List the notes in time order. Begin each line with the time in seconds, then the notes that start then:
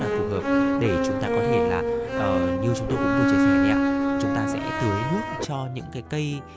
0.00 G#3
0.42 C#4
0.84 C4
1.24 A#3
2.07 C4
2.93 C#4
4.57 D#4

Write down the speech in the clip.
là phù hợp để chúng ta có thể là uh, như chúng tôi cũng vừa chia sẻ đấy ạ, chúng ta sẽ tưới nước cho những cái cây